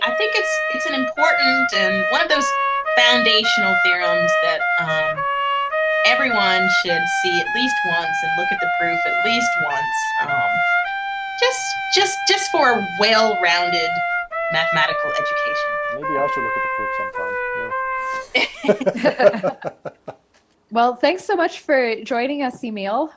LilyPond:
\new Staff \with { instrumentName = "trumpet" } { \time 4/4 \tempo 4 = 105 dis''2 f''4 dis''4 | cis''4 dis''4 f''4 dis''4 | f''8 dis''8 cis''4 dis''4 f''4 | g''4 gis''4 g''4 f''4~ |
f''4 a''4 f''4 g''4~ | g''2. f''4~ | f''4 e''4 d''2 | c''2 b'4 c''4 | }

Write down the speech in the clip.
I think it's it's an important and one of those foundational theorems that um, everyone should see at least once and look at the proof at least once. Um, just just just for a well-rounded mathematical education. Maybe I should look at the proof sometime. Yeah. Well, thanks so much for joining us, Emille.